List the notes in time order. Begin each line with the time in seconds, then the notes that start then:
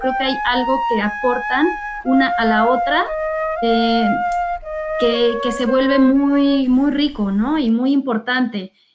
0.00 G5
0.24 G#5
0.52 A#5
1.00 G#5
2.04 F5
3.06 D#5
3.56 F5
4.62 D#5
5.13 C#5
5.65 C5
6.14 C#5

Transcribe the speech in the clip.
creo que hay algo que aportan una a la otra eh, que, se vuelve muy, muy rico, ¿no? Y muy importante.